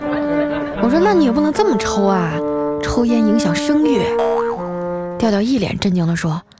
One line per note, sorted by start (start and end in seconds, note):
0.00 0.75 D4
0.75 1.51 G3
1.53 2.28 A3
2.28 3.04 D3
3.07 3.81 D4
3.81 4.55 A#3
4.55 5.31 F3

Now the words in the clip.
”我说：“那你也不能这么抽啊，抽烟影响声誉。”调调一脸震惊地说